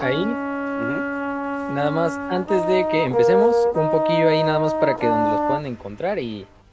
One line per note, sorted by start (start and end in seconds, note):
0.00 2.47 C#4
2.47 3.09 D#4
3.11 3.74 A#3
3.74 4.99 D#4
4.99 5.62 D4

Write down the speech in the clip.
Ahí, nada más, antes de que empecemos, un poquillo ahí nada más para que donde los puedan encontrar y